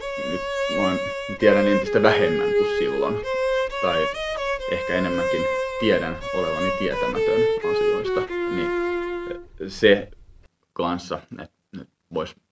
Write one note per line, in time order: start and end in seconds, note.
0.00 1.38 C#5
1.40 1.84 C5
1.84 3.23 G#4
3.23 3.69 C5
3.70 4.14 C#5
4.14 4.36 D#5
4.36 4.59 C#5
4.59 6.20 C5
6.21 6.90 C#5
6.91 7.13 B4
7.13 7.60 A4
7.61 8.04 G#4
8.04 8.27 F#4
8.28 9.44 F4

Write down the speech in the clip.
nyt mä tiedän entistä vähemmän kuin silloin. Tai ehkä enemmänkin tiedän olevani tietämätön asioista. Niin se kanssa, että nyt voisi